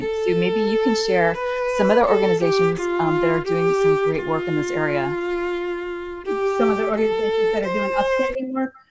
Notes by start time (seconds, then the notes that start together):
0.00 A4
1.34 B4
2.07 A4
2.40 G4
2.77 F4
3.44 G4
4.16 F4
6.24 G4
6.96 A4
7.63 C5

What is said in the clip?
And so maybe you can share some other organizations um, that are doing some great work in this area. Some other organizations that are doing upstanding work.